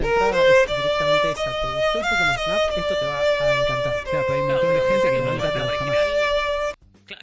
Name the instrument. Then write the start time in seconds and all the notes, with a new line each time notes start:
violin
0.02 A#4
0.32 C5
0.67 D5
1.36 D#5
2.03 F5
2.36 D#5
2.70 D5
4.05 C5
5.38 D5